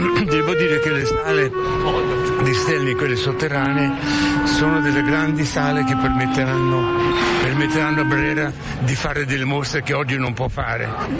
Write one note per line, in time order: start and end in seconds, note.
0.00 0.23 F4
0.25 0.50 A4
0.50 1.00 A#4
1.00 1.25 A4
1.25 1.49 G4
1.49 3.49 F#4
3.49 3.99 C#4
4.00 5.50 D4
5.53 6.49 C4
6.49 7.49 F4
7.50 8.50 D#4